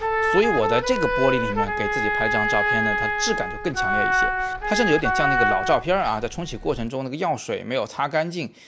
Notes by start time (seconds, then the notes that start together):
0.00 A4
0.42 G#4
0.61 A4
0.82 B4
1.55 A4
1.66 G#4
3.73 F#4
4.61 G#4
5.02 F#4